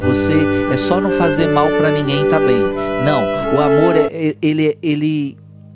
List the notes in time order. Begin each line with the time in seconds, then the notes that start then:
0.00 G2 D4 G4 B4
0.67 G3
1.06 C5
1.37 F#3 A4 D5
2.02 G3 G4
2.09 B4
2.71 B4 E5
3.40 A3 C#4 A4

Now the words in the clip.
Você é só não fazer mal para ninguém tá bem. Não, o amor é, é ele ele